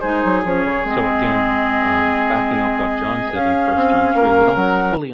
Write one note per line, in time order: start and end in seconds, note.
0.00 0.23 G#3
0.00 0.43 D#4
0.00 4.14 G#4
0.00 0.41 C5
0.24 0.45 F#3
0.45 0.64 F3
0.45 0.84 C#4
0.45 0.86 C#5
0.64 0.84 C#3
0.84 3.32 G#3
0.84 3.32 C4
0.84 3.33 D#5
3.33 3.74 C#4
3.33 4.97 C#4
3.33 4.55 F5
3.75 4.14 C4
4.14 4.55 A#3
4.14 4.97 A#4
4.55 4.97 F#3
4.55 4.96 F#5